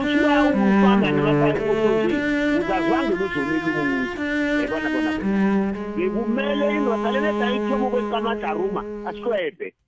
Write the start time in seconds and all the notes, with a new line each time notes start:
0.01 D4
0.53 G3
1.02 D3
1.58 A3
2.10 D4
2.61 E4
3.12 F4
4.16 D4
4.67 D#4
5.21 G3
5.73 G#3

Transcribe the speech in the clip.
usulwa ufamba nama-high court nje uzazibangela uzonela umuzi yayibona bona kunjani bekumele indoda le neda ithoma ukwekamajaruma ahlwebhe